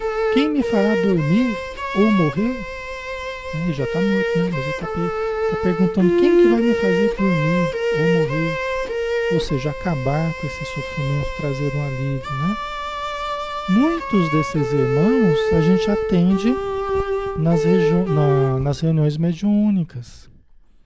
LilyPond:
\new Staff \with { instrumentName = "viola" } { \time 4/4 \tempo 4 = 103 a'4 ais'4 c''4 cis''4 | c''2~ c''8 ais'4~ ais'16 c''16~ | c''16 a'2 f'4 ais'8.~ | ais'16 c''4 ais'4 c''4 ais'8.~ |
ais'16 c''2.~ c''8.~ | c''4 d''2. | cis''4 a'2. | g'2 a'4 g'4 | }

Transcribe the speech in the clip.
Quem me fará dormir ou morrer? Né, ele já está morto, né? Mas ele está tá perguntando quem que vai me fazer dormir ou morrer? Ou seja, acabar com esse sofrimento, trazer um alívio, né? Muitos desses irmãos a gente atende nas, na, nas reuniões mediúnicas.